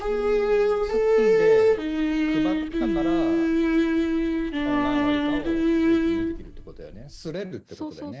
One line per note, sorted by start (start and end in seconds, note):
0.00 0.89 G#4
0.89 1.77 A4
1.77 2.68 D#4
2.73 4.52 E4
4.52 5.43 D4
5.45 6.36 E4